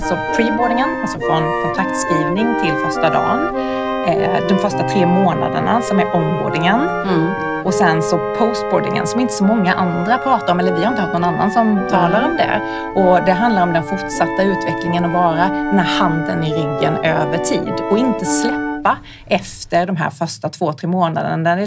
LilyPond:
<<
  \new Staff \with { instrumentName = "clarinet" } { \time 4/4 \tempo 4 = 102 g''4 a''4 ais''4 a''4 | g''4 f''4 dis''4 d''4 | c''4 dis''2 f''4 | g''4 dis''2. |
f''2 fis''4 a''4 | g''2 fis''4. g''8 | a''4. g''8 fis''2 | e''4 d''4 e''4 fis''4 | }
  \new Staff \with { instrumentName = "flute" } { \time 4/4 ais'4 c''4 d''4 c''4 | ais'8 c''8 d''4 c''4 b'4 | g'4 c''2~ c''8 d''8 | cis''4 c''2. |
cis''1 | d''4 a'2.~ | a'1~ | a'8 g'8 fis'4 a'2 | }
  \new Staff \with { instrumentName = "saxophone" } { \time 4/4 dis'2 f'4 dis'8 f'8 | g'2.~ g'8 f'8 | dis'4 g'4 gis'2 | ais'4 gis'2.~ |
gis'2 cis'4 fis'4~ | fis'4 e'4 d'2 | e'2 d'2 | cis'4 d'4 e'4 d'4 | }
  \new Staff \with { instrumentName = "tuba" } { \time 4/4 dis'8 d'8 c'4 ais4 c'8 d'8 | dis'4 b4 c'4 g4 | c4 c'8 ais8 gis8 g8 f4 | g8 dis8 gis2. |
cis'2 a8 gis8 fis4 | b4 cis'4 d'2 | cis'2 d'2 | a4 b4 cis'4 d'4 | }
>>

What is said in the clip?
Så preboardingen, alltså från kontaktskrivning till första dagen. Eh, de första tre månaderna som är onboardingen. Mm. Och sen så postboardingen som inte så många andra pratar om, eller vi har inte hört någon annan som talar mm. om det. Och det handlar om den fortsatta utvecklingen och vara den här handen i ryggen över tid och inte släppa släppa efter de här första två, tre månaderna där det är